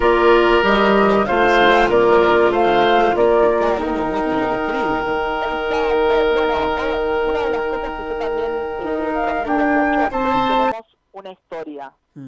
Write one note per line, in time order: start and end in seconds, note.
0.00 0.61 A#3
0.00 0.62 F4
0.00 1.26 A#4
0.00 0.64 D5
0.62 1.26 G3
0.62 1.25 G4
0.62 1.25 D#5
1.25 1.89 A3
1.25 3.78 F4
1.25 1.89 C5
1.25 1.89 F5
1.89 2.50 A#3
1.89 2.52 A#4
1.89 2.53 D5
2.50 3.13 A3
2.50 3.15 C5
2.50 3.16 F5
3.14 3.77 A#3
3.14 10.11 A#4
3.14 3.78 D5
3.77 5.03 D#4
3.77 10.72 D#4
3.77 9.14 G5
5.05 8.83 D#3
8.83 9.45 D#4
9.14 9.46 F5
9.45 10.09 D4
9.45 10.10 G5
10.11 10.72 C4
10.11 10.72 C5
10.11 10.72 A5